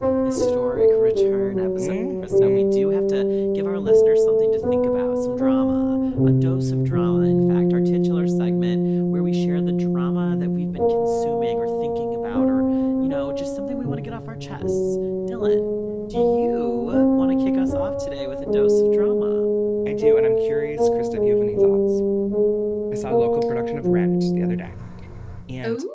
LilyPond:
\new Staff \with { instrumentName = "tuba" } { \time 4/4 \tempo 4 = 78 c'8 b8 a8 g8 fis4 g4~ | g4 a4 b4 c'4 | c4 f2.~ | f2 ais2 |
c'4 cis'4 cis4 fis4 | gis4 ais4 c'4 cis'4 | gis2 a4 ais8 gis8 | g4 gis4 ais4 f4 | }